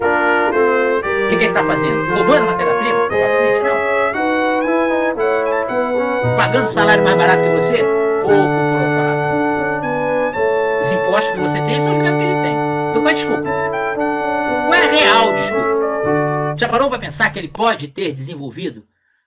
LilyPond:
<<
  \new Staff \with { instrumentName = "trumpet" } { \time 4/4 \tempo 4 = 116 ais'4 c''4 d''4 c''4~ | c''4 cis''4 dis''4 e''4 | fis''4 gis''4 fis''8 gis''16 a''16 fis''4~ | fis''4 e''2. |
fis''2. gis''4 | a''2 fis''2~ | fis''2 a''8 g''8 fis''4~ | fis''4 e''4. d''4. | }
  \new Staff \with { instrumentName = "horn" } { \time 4/4 f'2 ais'2 | a'4 ais'4 c''4 cis''4 | b'2 cis''4 b'4~ | b'8 a'8 gis'2 a'4~ |
a'2. b'4 | cis''2 a'2~ | a'1 | b'2 a'2 | }
  \new Staff \with { instrumentName = "trombone" } { \time 4/4 d'4 c'4 g'2 | f'2 gis'2 | fis'4 e'8 dis'8 e'4. cis'8 | dis'4 b2 cis'4 |
d'1 | e'2 d'2~ | d'2 e'4 d'4~ | d'2 cis'4 fis'4 | }
  \new Staff \with { instrumentName = "tuba" } { \time 4/4 ais4 a4 g8 f8 dis4 | f4 ais4 gis4 cis'4 | dis'4 e'4 a4 b4 | b,4 e2 a4 |
d2 d'8 cis'8 b4 | a2 d2~ | d4 d'4 cis'4 d'8 cis'8 | b8 a8 g4 a4 d4 | }
>>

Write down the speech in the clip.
O que, que ele está fazendo? Roubando a matéria-prima? Provavelmente não. Pagando salário mais barato que você? Pouco provável. Os impostos que você tem são os mesmos que ele tem. Então qual é a desculpa? Qual é a real desculpa? Já parou para pensar que ele pode ter desenvolvido